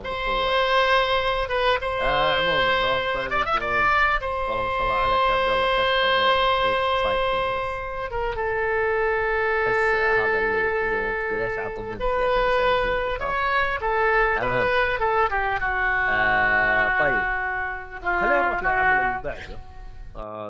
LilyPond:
\new Staff \with { instrumentName = "oboe" } { \time 4/4 \tempo 4 = 100 c''2~ c''8 b'8 c''4~ | c''4. d''16 e''16 d''4 c''4~ | c''1~ | c''4. ais'8 a'2~ |
a'1 | b'2 cis''4 a'4 | b'4 a'8 g'8 fis'2~ | fis'2 f'4 fis'4 | }